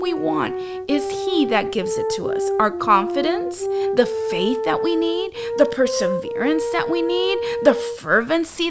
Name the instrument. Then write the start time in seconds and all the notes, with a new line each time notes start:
horn
0.01 F#4
0.87 G4
1.79 A4
2.21 G4
2.68 F4
3.57 G4
3.98 A4
5.34 A#4
5.81 C5
6.23 A#4